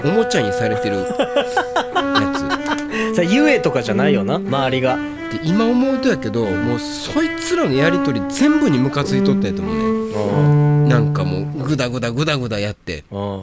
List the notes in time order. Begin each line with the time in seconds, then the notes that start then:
0.00 B3
1.94 C#4
2.57 D4
2.91 A3
3.22 B3
3.85 G3
4.51 C4
4.84 D4
5.16 E4
5.47 D4
5.79 C4
6.42 D4
7.09 E4
7.73 C#4
8.37 D4
9.05 G3
9.66 A3
10.31 D3